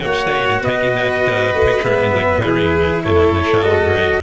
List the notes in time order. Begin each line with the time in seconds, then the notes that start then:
0.00 A#3 F#4 C#5 F#5
0.61 B3 B4 D#5
1.54 A3
1.81 G#3 B3 E5
2.12 F#3
2.41 E3 E4 G#4 B4
3.03 A3 A4 C#5
3.62 G#3 F#4 D#5
3.95 F#3